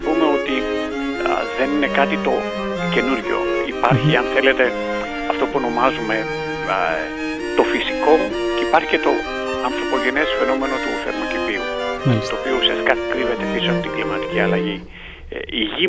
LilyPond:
<<
  \new Staff \with { instrumentName = "violin" } { \time 4/4 \tempo 4 = 130 cis''4 dis''4 f''2 | dis''2 f''4 cis''4 | dis''2 f''2 | g''2.~ g''8 gis''8 |
ais''4 gis''4 ais''4 g''4~ | g''8 a''16 ais''4~ ais''16 c''4 ais''4 | gis''4 g''8 f''8 dis''4 f''8 dis''8 | d''4 dis''8 d''8 c''2 | }
  \new Staff \with { instrumentName = "violin" } { \time 4/4 gis'2. cis''4~ | cis''4 c''2 ais'8 gis'8 | g'2 c''4 ais'4~ | ais'1~ |
ais'4 c''4 d''4 ais'4 | dis''4 d''4 e''4 f''4 | dis''4 d''4 c''2 | ais'2. a'4 | }
  \new Staff \with { instrumentName = "viola" } { \time 4/4 f'4 dis'4 cis'8 f'8 ais'4~ | ais'4 gis'8 g'8 gis'4 f'4 | dis'2. d'4 | dis'1 |
f'4 dis'4 f'4 dis'8 f'8 | g'4 f'8 g'8 gis'4 ais'4 | dis'8 f'8 g'2 f'4~ | f'4 dis'8 f'8 g'4 f'8 dis'8 | }
  \new Staff \with { instrumentName = "cello" } { \time 4/4 cis'4 c'4 cis'8 c'8 ais8 gis8 | g4 gis8 g8 f8 gis8 ais4 | c'2 gis4 ais4 | dis2. dis'4 |
d'4 c'4 ais4 dis'4 | c'4 d'4 f'8 dis'8 d'4 | c'4 b4 c'8 ais8 a4 | ais8 a8 g8 f8 dis4 f4 | }
>>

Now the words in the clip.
πούμε ότι δεν είναι κάτι το καινούριο. αν θέλετε, αυτό που ονομάζουμε το φυσικό και υπάρχει και το ανθρωπογενές φαινόμενο του θερμοκηπίου. Το οποίο ουσιαστικά κρύβεται πίσω από την κλιματική αλλαγή. Ε, η γη